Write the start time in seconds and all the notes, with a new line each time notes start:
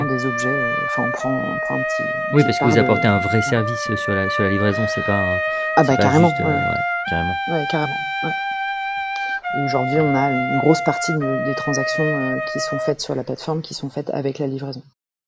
0.00 D5
1.19 D#5
2.35 F5
3.55 D5
4.71 D#5
5.90 F5
7.04 G5
9.43 F5
11.20 D#5